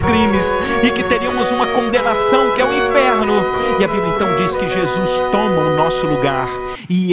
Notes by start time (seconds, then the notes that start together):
0.00 F#3 F#4 A#4 C#5
0.32 G#3 B4
0.65 A#3 C#5
0.97 F#3
1.27 B3 D#5
1.62 A#3
1.92 G#3 G#4 B4 E5
2.58 A#3 F#4 C#5 F#5
2.90 E5
3.21 B3 B4 D#5
3.56 A#3
3.84 G#3 G#4 E5
4.19 A#3 F#4 C#5
4.51 B3 B4 D#5
4.70 C#5
4.83 B4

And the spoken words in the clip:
crimes e que teríamos uma condenação que é o inferno. E a Bíblia então diz que Jesus toma o nosso lugar e